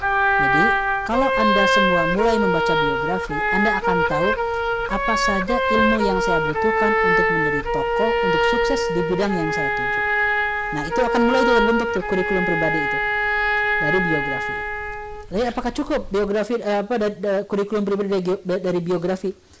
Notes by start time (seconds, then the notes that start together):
0.00 G4
1.12 C5
2.17 A#4
3.29 G#4
3.82 A#4
4.09 C5
4.36 A#4
4.89 C#5
5.47 C5
5.98 A#4
6.54 A4
7.65 A#4
9.27 G#4
10.90 A#4
12.00 G#4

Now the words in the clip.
jadi kalau Anda semua mulai membaca biografi, Anda akan tahu apa saja ilmu yang saya butuhkan untuk menjadi tokoh, untuk sukses di bidang yang saya tuju. Nah, itu akan mulai terbentuk tuh kurikulum pribadi itu dari biografi. Jadi apakah cukup biografi eh, apa da, da, kurikulum pribadi dari, dari biografi?